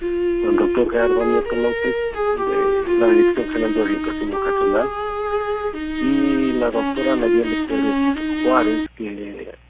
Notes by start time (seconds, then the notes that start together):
0.01 F4
0.97 F#4
1.20 G#4
1.45 A#4
2.14 G#4
2.37 G4
2.87 F4
3.34 D#4
4.32 G4
4.80 G#4
5.73 D#4
6.73 C#4
6.96 D#4
7.22 F4
7.43 D#4
7.68 C#4
8.15 D#4